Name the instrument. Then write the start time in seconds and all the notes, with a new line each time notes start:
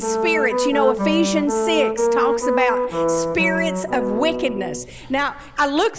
bassoon
0.00 A3
0.48 B3
0.70 A3
0.97 G3
1.46 A3
1.96 A#3
2.39 B3
2.90 E3
3.37 F#3
3.86 B2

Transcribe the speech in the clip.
spirits. You know, Ephesians 6 talks about spirits of wickedness. Now, I looked